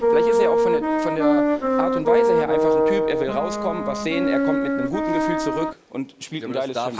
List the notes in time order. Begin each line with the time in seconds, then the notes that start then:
0.00 A#3
0.80 D#4
1.18 D4
1.60 C4
2.04 A#3
2.45 D#3
3.27 G#3
4.08 C#4
4.91 D#4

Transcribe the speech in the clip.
Vielleicht ist er auch von der, von der Art und Weise her einfach ein Typ, er will rauskommen, was sehen, er kommt mit einem guten Gefühl zurück und spielt ein geiles Spiel.